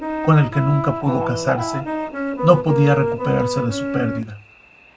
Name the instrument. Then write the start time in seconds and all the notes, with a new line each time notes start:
bassoon
0.00 D#4
0.51 E4
1.04 E3
1.56 E4
1.84 D#4
2.12 C#4
2.36 B3
2.66 A#3
3.17 B3
3.67 C#4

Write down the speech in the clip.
con el que nunca pudo casarse, no podía recuperarse de su pérdida.